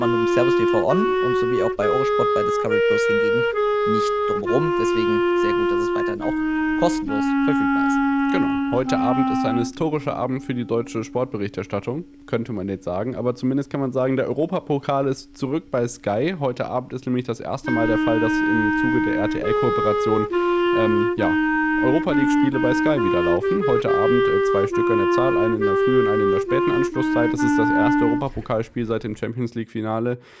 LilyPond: \new Staff \with { instrumentName = "clarinet" } { \time 4/4 \tempo 4 = 68 f'4 fis'4 gis'4 ais'4 | gis'4 f'2 dis'4 | cis'2 c'4 cis'4~ | cis'1~ |
cis'1 | dis'2 gis'4 f'4 | dis'4 d'8 dis'8 f'8 g'16 gis'16 g'4 | f'4 g'4 f'8 dis'8 d'4 | }